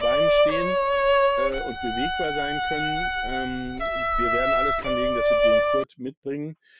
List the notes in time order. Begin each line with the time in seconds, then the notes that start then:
0.00 D5
0.50 C#5
1.53 F#5
3.79 E5
4.84 D5